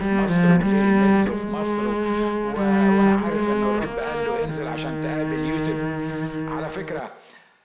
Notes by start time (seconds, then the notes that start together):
0.00 G3
0.28 F3
0.62 G3
1.28 G#3
2.56 G3
3.18 G#3
3.84 A#3
4.48 D#3